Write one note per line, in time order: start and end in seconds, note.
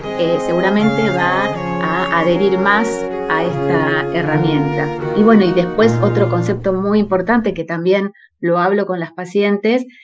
0.00 0.79 G#3
0.00 0.79 C4
0.00 2.69 G#4
0.00 0.79 D#5
0.79 1.52 C#3
0.79 1.16 C#4
0.79 1.17 F5
1.16 1.54 C4
1.16 1.54 D#5
1.52 2.28 F3
1.52 4.24 C#4
1.52 2.31 C#5
2.28 3.43 F#3
2.28 3.10 A#4
2.69 3.46 F#4
3.10 4.26 G#4
3.48 4.24 C#3
3.48 5.42 F4
4.24 5.00 D3
4.24 6.59 A#3
4.24 5.01 A#4
5.01 5.79 D#3
5.01 5.78 F#4
5.42 6.18 D#4
5.80 6.57 A#2
5.80 6.57 F4
6.18 6.56 D4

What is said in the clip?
eh, seguramente va a adherir más a esta herramienta. Y bueno, y después otro concepto muy importante que también lo hablo con las pacientes